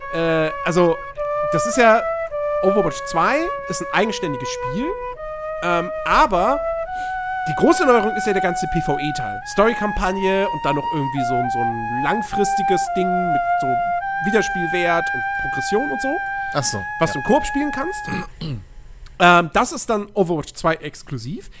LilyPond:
\new Staff \with { instrumentName = "flute" } { \time 4/4 \tempo 4 = 105 cis''2 d''4 e''4 | d''4 cis''2 b'4~ | b'4 dis''2 e''4 | fis''1~ |
fis''8 gis''4 ais''2 f''8 | g''8 gis''4 g''4 f''4.~ | f''8 g''2.~ g''8~ | g''4 gis''2. | }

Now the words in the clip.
Äh, also, das ist ja Overwatch 2 ist ein eigenständiges Spiel, ähm, aber die große Neuerung ist ja der ganze PvE-Teil. Story-Kampagne und dann noch irgendwie so, ein- so ein langfristiges Ding mit so Wiederspielwert und Progression und so, Ach so. was ja. du im Koop spielen kannst. ähm, das ist dann Overwatch 2 exklusiv.